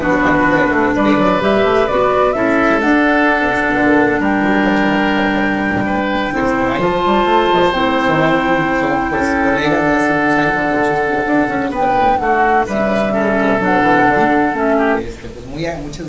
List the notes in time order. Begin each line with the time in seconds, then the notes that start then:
0.00 B3 D4 F#4 B4
0.69 A3
0.95 G3 B4 D5
1.18 F#3
1.40 G3 G4 E5
1.64 A3
1.87 B3 F#4 D5
2.32 C#4 E4 A4 E5
2.80 D4 F#5
3.74 D3
4.19 G3 A#4 G5
5.86 B4
6.31 C4 E4 C5
6.78 F3 F4 A5
7.06 G3
7.24 A3
7.52 F3
7.72 C4 E4 G5
9.11 C#4 A4
9.61 D4 F#5
10.53 D3
11.26 D4
11.48 C#4
11.70 B3 B4 G5
12.17 A3 F#4 F#5
12.66 G3 B4 E5
13.12 C#4 A4
13.59 F#3 D4 F#5
13.81 E3
14.07 D3
14.53 A3 C#4 E5
14.77 G4